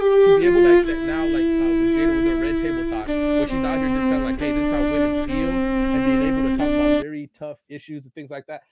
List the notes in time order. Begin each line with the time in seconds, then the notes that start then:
0.00 G4
0.41 F4
0.84 E4
3.06 D4
3.48 C4
4.39 D4
5.27 C4
6.59 D4